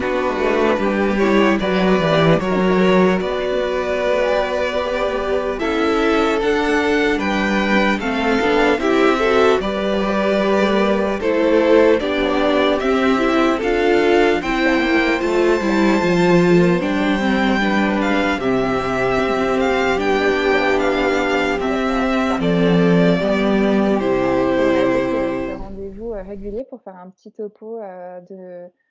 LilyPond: <<
  \new Staff \with { instrumentName = "violin" } { \time 4/4 \tempo 4 = 75 b'4. cis''8 d''4 cis''4 | d''2. e''4 | fis''4 g''4 f''4 e''4 | d''2 c''4 d''4 |
e''4 f''4 g''4 a''4~ | a''4 g''4. f''8 e''4~ | e''8 f''8 g''4 f''4 e''4 | d''2 c''2 | }
  \new Staff \with { instrumentName = "violin" } { \time 4/4 fis'4 g'4 b'4 ais'4 | b'2. a'4~ | a'4 b'4 a'4 g'8 a'8 | b'2 a'4 g'4~ |
g'4 a'4 c''2~ | c''2 b'4 g'4~ | g'1 | a'4 g'2. | }
  \new Staff \with { instrumentName = "viola" } { \time 4/4 d'4. e'8 fis'8 g'8 fis'4~ | fis'2 g'4 e'4 | d'2 c'8 d'8 e'8 fis'8 | g'2 e'4 d'4 |
c'8 e'8 f'4 e'4 f'8 e'8 | f'4 d'8 c'8 d'4 c'4~ | c'4 d'2 c'4~ | c'4 b4 e'2 | }
  \new Staff \with { instrumentName = "cello" } { \time 4/4 b8 a8 g4 fis8 e8 fis4 | b2. cis'4 | d'4 g4 a8 b8 c'4 | g2 a4 b4 |
c'4 d'4 c'8 ais8 a8 g8 | f4 g2 c4 | c'4 b2 c'4 | f4 g4 c2 | }
>>